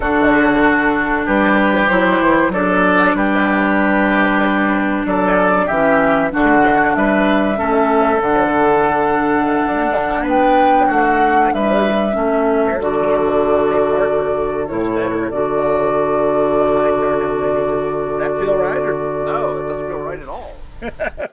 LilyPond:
<<
  \new Staff \with { instrumentName = "flute" } { \time 4/4 \tempo 4 = 95 a'2 b'4 c''4 | d''4 b'2. | d''4 e''4 fis''4 e''4~ | e''4 fis''2.~ |
fis''16 g''4 fis''4 e''4.~ e''16~ | e''16 d''2. cis''8.~ | cis''16 d''2.~ d''8.~ | d''1 | }
  \new Staff \with { instrumentName = "oboe" } { \time 4/4 fis'2 g'2 | a'4 g'2. | a'4 g'4 fis'4 b'4 | a'1~ |
a'16 b'4 fis'4 b'4 a'8.~ | a'1~ | a'1~ | a'1 | }
  \new Staff \with { instrumentName = "clarinet" } { \time 4/4 d'2. e'4 | d'1~ | d'4 cis'4 d'2 | cis'4 d'2.~ |
d'2.~ d'16 cis'8.~ | cis'16 fis'2. e'8.~ | e'16 fis'2.~ fis'8.~ | fis'1 | }
  \new Staff \with { instrumentName = "bassoon" } { \time 4/4 d2 g4 fis8 e8 | fis4 g2. | fis4 e4 d4 g4 | a4 d2~ d16 d'8.~ |
d'16 b4 a4 g4 a8.~ | a16 d2. a,8.~ | a,16 d2.~ d8.~ | d1 | }
>>